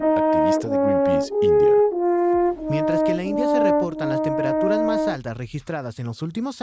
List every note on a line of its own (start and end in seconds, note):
0.00 0.63 D#4
0.63 1.28 C#4
1.30 1.91 G#4
1.91 2.55 F4
2.56 3.21 D#4
3.24 3.87 D4
3.87 5.16 D#4